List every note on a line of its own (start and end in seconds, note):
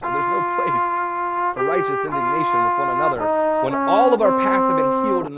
0.02 1.56 F4
1.56 2.09 G4
2.11 3.16 F4
3.19 3.69 D#4
3.69 4.19 C#4
4.19 5.24 C4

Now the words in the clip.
So there's no place for righteous indignation with one another when all of our past have been healed and